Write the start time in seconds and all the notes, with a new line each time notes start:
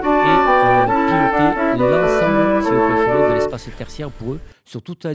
0.00 D4 F#4 D5 A5
0.24 C#4
0.45 B3 G5
0.86 C#4 E4 A4 A5
1.10 G5
1.29 D4 F#5
1.55 C#4 E4 E5
1.76 B3 F#4 B4 D5
2.01 A3
2.21 G3 E4
2.61 A3 A4 C#5
3.06 D3 F#4 D5